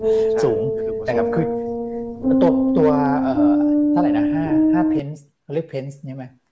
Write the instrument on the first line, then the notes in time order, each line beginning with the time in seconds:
tuba
0.00 A3
1.10 A#3
2.23 C4
3.33 D4
4.46 D#4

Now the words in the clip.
สูงแต่ครับคือตัวตัวเอ่อ เท่าไหร่นะห้าห้า pence เรียก pence ใช่ไหม